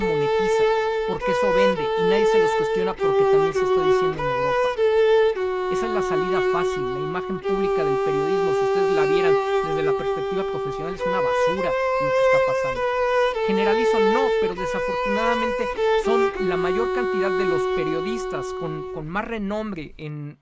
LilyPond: \new Staff \with { instrumentName = "violin" } { \time 4/4 \tempo 4 = 101 a'2 b'4 a'4~ | a'4 g'4 fis'4 b'4 | a'4 fis'2.~ | fis'8 g'2.~ g'8~ |
g'2~ g'8 b'4 c''8~ | c''4. b'4 a'4.~ | a'8 b'2 a'8 g'8 fis'8~ | fis'1 | }